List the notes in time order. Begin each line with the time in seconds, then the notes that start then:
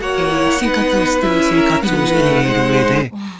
0.00 A#3 F#4 C#5 F#5
0.30 E4
0.59 B3 D#4 B4
1.20 C#4 E4 E5
1.55 A#4
1.82 B3 D#4 B4 F#5
2.12 A3
2.43 G#3 C5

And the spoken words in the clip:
えー、生活をして生活をしている上で